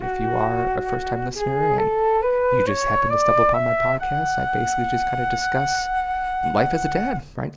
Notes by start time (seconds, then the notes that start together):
0.00 F#4
1.35 G#4
1.77 A4
2.21 B4
2.66 C#5
3.09 D5
3.53 E5
3.99 F#5